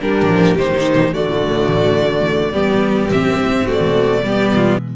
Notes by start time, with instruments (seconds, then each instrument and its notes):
0.00 cello G3, viola D4, violin G4 A#4
0.28 cello F3
0.56 cello D#3, viola D#4, violin C5
1.12 cello D3, viola A3, violin F#4 D5
2.52 cello G3, viola B3, violin G4
3.08 cello C4, viola C4, violin E5
3.64 viola A3, violin F#4
3.72 violin D5
4.23 cello G3, viola B3, violin G4
4.55 violin F4